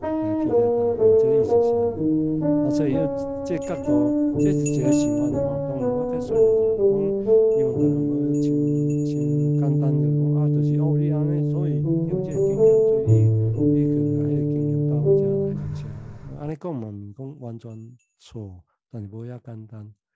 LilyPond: \new Staff \with { instrumentName = "tuba" } { \time 4/4 \tempo 4 = 124 dis'4 ais4 a4 ais4 | dis4 d'4 cis'2 | d'4 d4 d'4 cis'4 | b4 a4 g4 a4 |
d1~ | d1~ | d8 e8 fis8 g8 a4 a,4 | d2. g4 | }